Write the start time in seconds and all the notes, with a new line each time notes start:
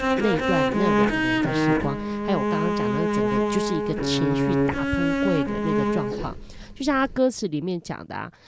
0.00 C4
0.19 A#3
0.39 C4
0.72 G#3
1.09 D#4
1.44 D#3
1.81 G#3
3.99 C#3
4.73 C#4
5.46 G#3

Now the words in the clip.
那一段那两年的时光，还有我刚刚讲的整个就是一个情绪大崩溃的那个状况，就像他歌词里面讲的啊，